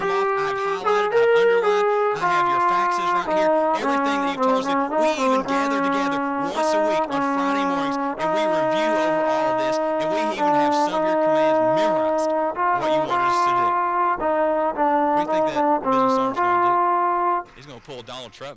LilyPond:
\new Staff \with { instrumentName = "trombone" } { \time 4/4 \tempo 4 = 110 g'4. gis'8 ais'4 gis'4 | f'2 dis'4 cis'4 | c'8 cis'8 dis'8 c'8 cis'2 | dis'4 cis'2 dis'4~ |
dis'2. d'4 | dis'2. f'8 dis'8 | f'2 dis'4 d'4 | dis'8 d'8 c'4 f'2 | }